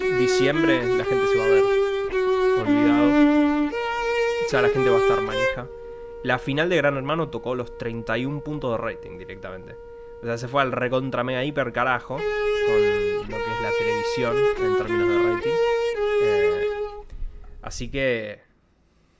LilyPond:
\new Staff \with { instrumentName = "violin" } { \time 4/4 \tempo 4 = 113 fis'4 e'8 fis'8 g'2 | fis'4 d'2 ais'4~ | ais'8 gis'8 g'4 c''8 ais'4.~ | ais'1~ |
ais'1~ | ais'2. gis'4~ | gis'4 ais'2 gis'8 fis'8 | f'4 ais'4 gis'2 | }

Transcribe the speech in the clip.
diciembre la gente se va a ver olvidado. O sea, la gente va a estar manija. La final de Gran Hermano tocó los 31 puntos de rating directamente. O sea, se fue al recontra mega hiper carajo con lo que es la televisión en términos de rating. Eh, así que...